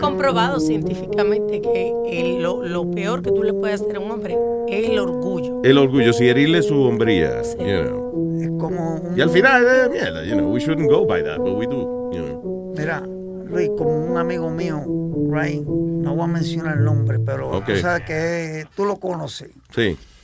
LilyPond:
\new Staff \with { instrumentName = "tuba" } { \time 4/4 \tempo 4 = 111 fis8 f8 dis8 fis8 gis4 ais4 | b4 f4 g4 gis4 | ais4 b2 ais4 | gis4 ais4 b4 e4 |
fis4 b4 cis'4 d'4 | a4 b2 fis4~ | fis4 gis8 ais8 b4 fis8 e8 | d4 e2 a,4 | }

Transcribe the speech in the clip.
comprobado científicamente que el- lo, lo peor que tú le puedes hacer a un hombre el orgullo. El orgullo, si herirle su hombría, Sí. you know. Es como un... Y al final, eh, mierda, you know, we shouldn't go by that, but we do, you know. Mira, Luis, como un amigo mío, right, no voy a mencionar el nombre, pero Ok. tú sabes que tú lo conoces, Sí.